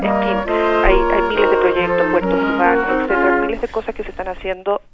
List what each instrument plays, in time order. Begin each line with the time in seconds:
0.00 bassoon G3, clarinet A#3, oboe A#4, flute D#5
0.25 flute C#5
0.44 bassoon A3, clarinet F4, oboe C5, flute D#5
0.87 bassoon A#3, oboe A#4, flute C#5
1.32 bassoon D#3, clarinet F#4, flute C5
1.74 bassoon F3, clarinet F4, oboe A4
1.97 clarinet D#4
2.20 bassoon F#3, clarinet C#4, oboe A#4, flute A#4
2.41 bassoon G#3
2.62 bassoon A#3, oboe F#4
2.84 bassoon C4, clarinet D#4
3.07 bassoon C#4, oboe F4, clarinet F4, flute G#4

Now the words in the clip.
en fin, hay, hay miles de proyectos, huertos urbanos, etcétera, miles de cosas que se están haciendo